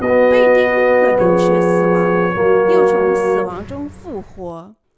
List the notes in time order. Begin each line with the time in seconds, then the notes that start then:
0.00 B3 F#4 D#5
0.07 B3
1.16 F3 G#4 C#5
2.34 F#3 A#3 F#4